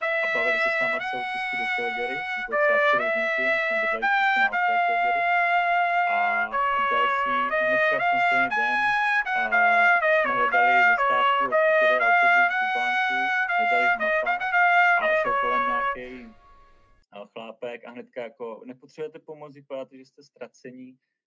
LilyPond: \new Staff \with { instrumentName = "trumpet" } { \time 4/4 \tempo 4 = 120 e''2 fis''2~ | fis''4 d''4 e''2 | g''4 f''2.~ | f''4 cis''2 dis''4 |
f''4 gis''4. fis''8 f''4 | dis''8 cis''8 f''4 cis''4 dis''4 | f''4 fis''2 f''4 | dis''8 f''16 fis''16 f''4 dis''8 cis''4. | }